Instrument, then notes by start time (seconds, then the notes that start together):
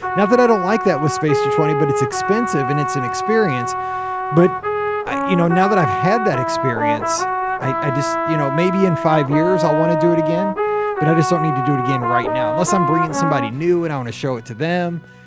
trombone
0.02 F#4
1.27 G#4
2.11 F#4
4.63 G#4
5.09 C#4
5.49 F#4
6.33 E4
6.78 D4
7.00 E4
7.18 F#4
7.61 E4
9.32 D#4
10.55 G#4
10.96 F#4
12.03 F4
12.26 D#4
12.66 F4
13.09 C#4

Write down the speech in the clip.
Not that I don't like that with Space 220, but it's expensive and it's an experience. But I, you know, now that I've had that experience, I, I just you know maybe in five years I'll want to do it again. But I just don't need to do it again right now, unless I'm bringing somebody new and I want to show it to them.